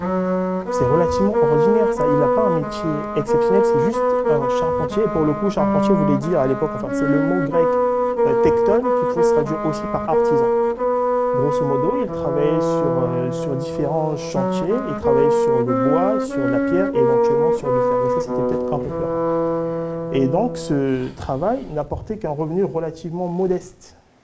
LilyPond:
\new Staff \with { instrumentName = "bassoon" } { \time 4/4 \tempo 4 = 92 fis4 b4 ais4 b4 | gis4 ais4 b8 ais16 b8. gis8~ | gis8 g4 gis4 cis'4 b8~ | b8 ais4 b8 ais8 gis4 ais8~ |
ais8 b2 e4.~ | e2 fis8 gis8 ais4 | c'4 cis'4 ais4 b4 | b,4 e2. | }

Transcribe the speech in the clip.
C'est relativement ordinaire, ça. Il n'a pas un métier exceptionnel, c'est juste un charpentier. Et pour le coup, charpentier voulait dire à l'époque, enfin, c'est le mot grec euh, tecton qui pouvait se traduire aussi par artisan. Grosso modo, il travaillait sur, euh, sur différents chantiers, il travaillait sur le bois, sur la pierre et éventuellement sur du fer. Mais ça, c'était peut-être un peu plus rare. Et donc, ce travail n'apportait qu'un revenu relativement modeste